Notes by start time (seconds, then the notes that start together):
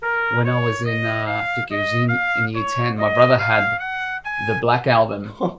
0.02 A#4
0.44 C#5
0.84 D#5
1.26 F5
1.70 D#5
2.08 F5
2.54 C#5
2.98 D#5
3.38 F5
3.79 F#5
4.23 G#5